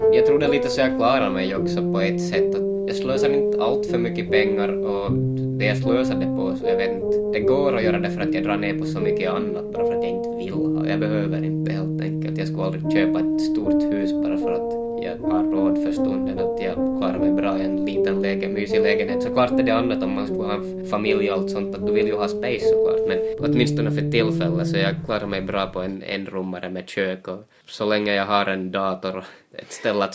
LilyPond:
\new Staff \with { instrumentName = "tuba" } { \time 4/4 \tempo 4 = 77 a8 b8 c'4 f4 g4 | gis4 f8 g4 c4 c'8~ | c'8 ais8 gis8 g8 f8 dis4 gis8~ | gis8 ais4 dis2~ dis8~ |
dis8 dis'4 d'4 ais4 dis'8 | d'8 c'8 ais8 c'8 d'4 g4 | a8 b8 c'4 fis4 g4 | gis4 a4 d4 e4 | }